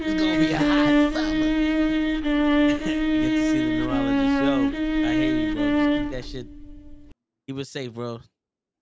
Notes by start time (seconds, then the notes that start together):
0.00 D#4
0.58 D4
1.11 D#4
2.23 D4
2.80 D#4
3.88 C#4
4.72 D#4
5.56 D4